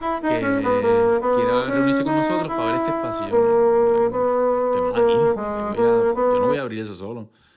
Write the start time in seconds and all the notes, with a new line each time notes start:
0.01 E4
0.22 D#4
0.40 C#4
0.63 B3
0.81 A#3
1.20 B3
1.67 C#4
2.05 D#4
2.48 E4
3.30 A#3
4.10 B3
4.94 A#3
5.35 G#3
5.75 A#3
6.14 B3